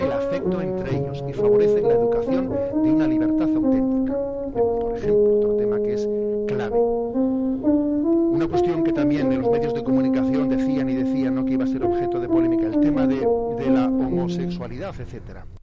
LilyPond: \new Staff \with { instrumentName = "tuba" } { \time 4/4 \tempo 4 = 132 cis'4 fis4 cis4 gis4 | ais4 c'8 cis'8 dis'2 | c'4 cis'4 ais4 gis4~ | gis2~ gis8. ais4 c'16~ |
c'8. d'4 e'4 f'8 e'8 d'16~ | d'16 c'8 ais4 c'2~ c'16~ | c'2 f'4 e'4 | d'8 c'8 ais4 c'4 f4 | }